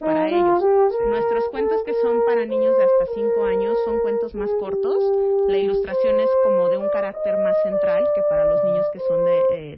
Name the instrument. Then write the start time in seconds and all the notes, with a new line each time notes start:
horn
0.01 D#4
0.30 F4
0.60 G4
0.90 A#4
1.54 A4
1.85 A#4
2.49 C5
3.07 A#4
4.34 G#4
4.65 G4
5.89 C5
6.80 D5
7.13 D#5
7.72 D5
8.96 C5